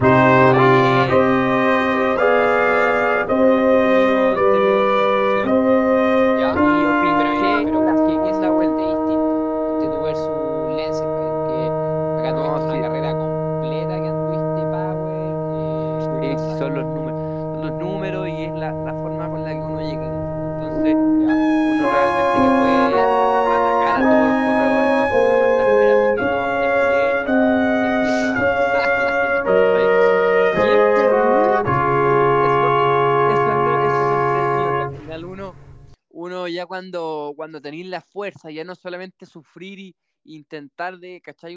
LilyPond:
<<
  \new Staff \with { instrumentName = "trumpet" } { \time 4/4 \tempo 4 = 55 c''8 d''8 dis''4 f''4 dis''4 | d''4 dis''4 f''4 g''4~ | g''1~ | g''1~ |
g''2.~ g''8 gis''8~ | gis''4 ais''4 gis''2 | f''4 fis''4 f''4 dis''4~ | dis''4 cis''2. | }
  \new Staff \with { instrumentName = "horn" } { \time 4/4 g'4 c''4 d''4 c''4 | b'4 c''4 ais'2~ | ais'1~ | ais'1~ |
ais'1 | cis''2 dis''8 cis''8 c''4 | cis''4 dis''4 cis''2 | c''4 gis'2. | }
  \new Staff \with { instrumentName = "trombone" } { \time 4/4 dis'8 f'8 g'4 gis'4 g'4~ | g'2 f'4 dis'4~ | dis'1~ | dis'1~ |
dis'1 | f'4 fis'8 f'8 dis'4 gis'4~ | gis'2. ais'4 | gis'8 fis'8 f'2. | }
  \new Staff \with { instrumentName = "tuba" } { \time 4/4 c4 c'4 b4 c'4 | g4 c'4 d'4 dis'4~ | dis'4 dis2.~ | dis1~ |
dis2. dis'4 | cis'8 c'8 ais4 c'4 ais8 gis8 | cis'4 c'4 cis'4 fis4 | gis4 cis2. | }
>>